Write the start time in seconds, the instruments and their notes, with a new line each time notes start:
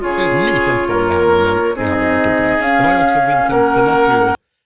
0.00 bassoon C#3, clarinet F4, oboe G#4, flute C#5
0.87 bassoon A#3, oboe A#4
1.74 bassoon C4, clarinet D#4, oboe G#4, flute D#5
2.58 bassoon C#4, clarinet C#4, flute F5
3.48 bassoon A#3, oboe A#4, flute F#5